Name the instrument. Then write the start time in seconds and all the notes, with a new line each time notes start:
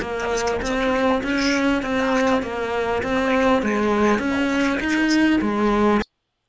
cello
0.00 A#3
0.62 C4
1.23 C#4
1.82 C4
2.42 A#3
3.02 C4
3.62 G#3
4.18 C#4
4.79 D#4
5.41 G#3